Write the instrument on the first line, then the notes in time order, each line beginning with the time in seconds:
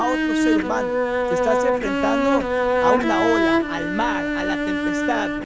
cello
0.00 D#4
0.61 B3
1.83 C#4
2.41 B3
3.02 E4
3.61 D4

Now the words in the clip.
a otro ser humano, te estás enfrentando a una ola, al mar, a la tempestad,